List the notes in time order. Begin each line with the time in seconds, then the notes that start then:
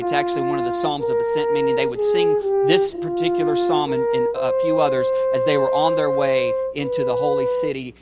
0.00 F4
0.99 A#4
1.94 G#4
2.40 G4
2.93 F4
3.85 A#4
4.34 C5
6.78 B4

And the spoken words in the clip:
It's actually one of the Psalms of Ascent, meaning they would sing this particular psalm and, and, a few others as they were on their way into the holy city,